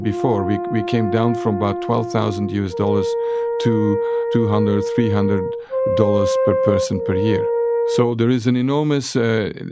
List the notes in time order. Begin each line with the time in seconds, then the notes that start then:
0.00 F4
2.69 A#4
5.69 C5
6.89 A#4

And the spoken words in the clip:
before. We, we came down from about 12,000 US dollars to 200, 300 dollars per person per year. So there is an enormous uh,